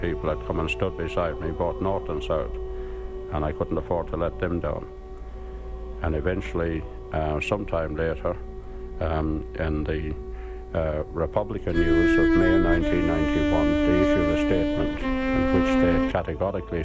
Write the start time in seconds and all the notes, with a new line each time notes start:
0.00 F#4
11.73 E4
12.81 D4
15.01 C4